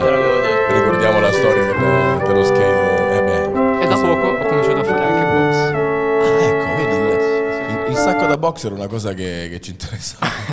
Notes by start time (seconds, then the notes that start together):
0.00 C4 G4 C5 E5
0.23 B3
0.43 A3 A4
0.67 G3
0.87 F3 D5
1.30 G3 G4 B4
1.72 C3 E4 G4 C5
2.17 G3 B3 D5
3.52 C4 E5
4.19 B3
4.40 A3 C#4 A4
4.60 G3
4.85 F#3 D4 F#5
5.05 E3
5.29 D3
5.72 A3 C#4 E5
7.91 D4 F5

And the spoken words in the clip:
te l'avevo detto. Ricordiamo la Sì, storia sì, sì. del- dello skate. Eh beh, E da cos'è? poco ho cominciato a fare anche box. Ah, ecco, vedi, il, sì, il- sì. il sacco da box era una cosa che, che ci interessava.